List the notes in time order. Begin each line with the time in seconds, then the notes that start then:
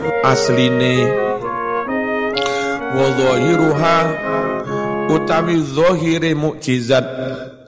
0.00 A#3 A#4 C#5 F5
0.23 G#3 F#5
0.44 F#3 D#5
0.94 G#3 G#4 C5
1.17 F#4
1.39 A#3 F4 A#4 C#5
1.85 C4 D#4 G#4 D#5
2.32 C#4 F5
2.78 A#3 A#4 F#5
3.25 G#3 F4 F5
3.72 F#3 A#4 D#5
4.18 G#3 C4 G#4
4.41 F#4
4.64 C#3 G#3 F4 C#5